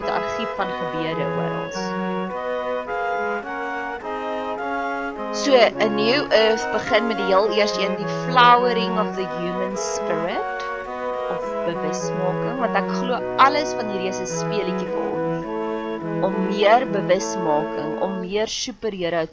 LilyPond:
<<
  \new Staff \with { instrumentName = "clarinet" } { \time 4/4 \tempo 4 = 105 e''4 dis''4 cis''2 | dis''4 f''4 fis''4 dis''4 | f''4 dis''4 cis''4 fis''4 | f''4 dis''4 cis''2 |
dis''4 e''4 fis''4 dis''4 | e''8 dis''8 cis''2 b'4~ | b'2. cis''4 | b'2 cis''2 | }
  \new Staff \with { instrumentName = "saxophone" } { \time 4/4 b'2. ais'4 | b'2 ais'4 gis'4~ | gis'4. fis'8 f'4 ais'4 | gis'8 ais'8 c''4 cis''8 b'8 ais'4 |
b'2 cis''4 b'4~ | b'2 ais'4 fis'4~ | fis'4 gis'4 e'2~ | e'1 | }
  \new Staff \with { instrumentName = "trombone" } { \time 4/4 gis'4 fis'4 gis'4 fis'4~ | fis'4 gis'4 cis'4 dis'4 | cis'4 c'4 cis'4. dis'8 | f'8 fis'8 gis'2 fis'4~ |
fis'4 gis'4 fis'2 | e'8 fis'8 gis'4 fis'8 e'8 dis'4~ | dis'4 e'4 b4 a4 | gis8 a8 b8 gis8 a2 | }
  \new Staff \with { instrumentName = "cello" } { \time 4/4 gis8 ais8 b4 e4 fis4 | b4 ais8 gis8 ais4 c'4 | cis'4 gis4 cis4 ais8 c'8 | cis'4 gis8 fis8 e4 fis4 |
b4 ais8 gis8 ais4 b8 ais8 | gis8 fis8 e4 fis4 b,4~ | b,4 e8 fis8 gis8 e8 a4 | e8 fis8 gis8 e8 a2 | }
>>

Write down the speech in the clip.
met 'n argief van gebede oral. So, a new earth begin met die heel eers een die flowering of the human spirit of bewusmaking want ek glo alles van hierdie is 'n speletjie vir ons om meer bewusmaking, om meer superieure